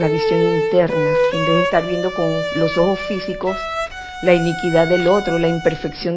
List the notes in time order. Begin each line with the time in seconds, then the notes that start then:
0.00 A4
0.88 B4
1.31 C#5
1.71 D5
3.46 E5
3.90 F#5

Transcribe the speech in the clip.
la visión interna, en vez de estar viendo con los ojos físicos la iniquidad del otro, la imperfección